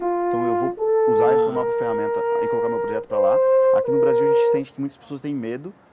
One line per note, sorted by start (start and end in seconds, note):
0.00 0.76 F4
0.77 1.52 A4
1.52 3.06 A#4
3.09 3.84 C5
3.84 4.61 A#4